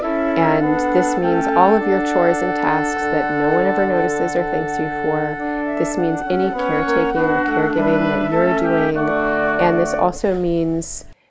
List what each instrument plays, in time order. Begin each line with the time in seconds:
0.00 bassoon C#4, clarinet E4, oboe A4, flute E5
0.60 bassoon B3, clarinet D4, flute F#5
1.19 bassoon A3, clarinet C#4, flute G5
1.77 bassoon D4, clarinet D4, flute F#5
2.99 bassoon D3
5.37 bassoon D4
5.65 flute E5
5.96 flute F#5
6.25 bassoon C#4
6.51 bassoon B3, clarinet C#4, oboe C#5
6.85 bassoon A#3
7.13 bassoon B3, clarinet D4, oboe F#4
7.46 bassoon A3
7.74 bassoon G3, oboe B4, flute E5
8.30 bassoon A3, clarinet C#4, oboe A4
8.62 oboe G4
8.92 bassoon D3, clarinet A3, oboe F#4, flute D5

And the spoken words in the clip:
And this means all of your chores and tasks that no one ever notices or thanks you for. This means any caretaking or caregiving that you're doing. And this also means